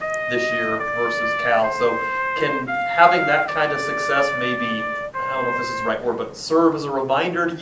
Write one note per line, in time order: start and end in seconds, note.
0.00 0.78 D#5
0.78 1.61 D5
1.63 2.65 C5
2.66 3.47 F5
3.47 5.11 D5
5.13 5.96 C5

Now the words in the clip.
this year versus Cal. So can having that kind of success maybe, I don't know if this is the right word, but serve as a reminder to